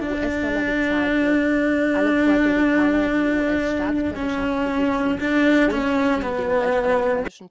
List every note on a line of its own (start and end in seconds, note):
0.00 4.14 D4
4.15 5.18 C#4
5.20 5.70 D4
5.70 6.22 C#4
6.22 7.25 B3